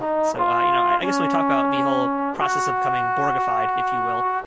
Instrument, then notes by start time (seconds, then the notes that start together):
trombone
0.00 D#4
0.37 F4
1.01 C#4
2.40 F#4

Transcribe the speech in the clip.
So, uh, you know, I, I, guess when we talk about the whole process of becoming Borgified, if you will,